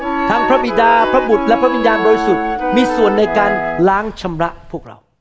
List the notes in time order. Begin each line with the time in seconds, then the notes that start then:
0.00 C#4 E4 C#5 A5
0.35 D#4 F#4
0.66 E4 G#4 B4 G#5
0.97 D#4 F#4
1.28 C#4 E4 C#5
1.61 B3
1.92 A3 F#5
2.55 B3 D#4 B4
2.88 A4
3.21 E3 B3 G#4 E5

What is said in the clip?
ทั้งพระบิดาพระบุตรและพระวิญญาณบริสุทธิ์มีส่วนในการล้างชำระพวกเรา